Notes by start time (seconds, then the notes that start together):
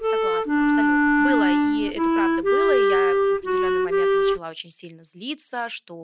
0.00 A4
0.45 D4
1.94 E4
2.42 G4
3.42 F#4
3.88 G4